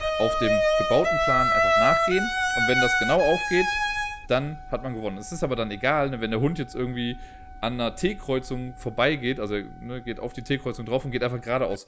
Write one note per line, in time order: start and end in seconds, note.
0.00 1.04 D#5
1.04 2.10 E5
2.10 3.17 F#5
3.19 4.26 G#5
4.26 11.76 F#5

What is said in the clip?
auf dem gebauten Plan einfach nachgehen und wenn das genau aufgeht, dann hat man gewonnen. Es ist aber dann egal, ne, wenn der Hund jetzt irgendwie an einer T-Kreuzung vorbeigeht, also ne, geht auf die T-Kreuzung drauf und geht einfach geradeaus